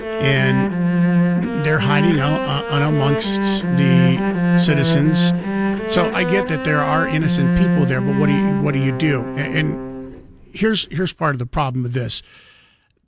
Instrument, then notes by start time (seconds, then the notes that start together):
cello
0.00 A3
0.36 G3
0.70 F3
1.44 A#3
1.78 G3
2.16 C4
2.51 A#3
2.88 A3
3.23 G3
3.62 F3
4.16 G3
4.33 F3
4.66 E3
5.03 F3
5.43 G3
5.77 A3
6.12 B3
6.47 C4
7.21 F3
7.94 G3
8.66 C3